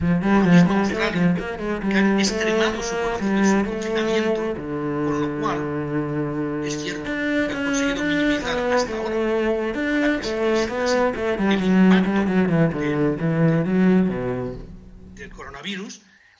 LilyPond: \new Staff \with { instrumentName = "cello" } { \time 4/4 \tempo 4 = 132 f8 g8 f8 g8 a8 f8 ais8 gis8 | g4 a4 ais4 g4 | a2 d2~ | d2.~ d8 d'8~ |
d'8 cis'4 d'4 b4 a8~ | a4. d'4 a4 b8~ | b8 a8 g8 fis4 g8 fis8 e8 | d4 e4 fis4 b,4 | }